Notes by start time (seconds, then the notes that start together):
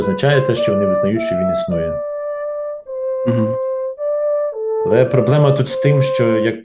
0.00 B4
0.31 C5
0.56 D5
1.15 E5
1.70 D5
2.86 C5
3.97 D5
4.53 A4
5.06 D5
5.67 C5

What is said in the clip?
означає? Те, що вони визнають, що він існує. Угу. Але проблема тут з тим, що як